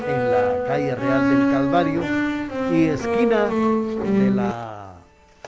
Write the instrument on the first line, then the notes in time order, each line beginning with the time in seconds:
double bass
0.00 B3
0.97 C#4
2.01 D4
2.49 C4
3.00 A#3
3.49 A3
4.04 G3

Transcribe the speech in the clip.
en la calle Real del Calvario y esquina de la